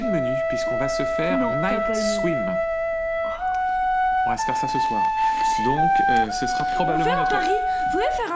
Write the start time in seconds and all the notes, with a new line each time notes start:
0.00 E5
3.38 F#5
4.36 A5
5.76 G5
6.27 F#5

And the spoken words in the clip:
le menu, puisqu'on va se faire Non, Night. Swim. Oh, On va se faire ça ce soir. Donc, euh, ce sera On fait probablement un notre. pari. Vous pouvez faire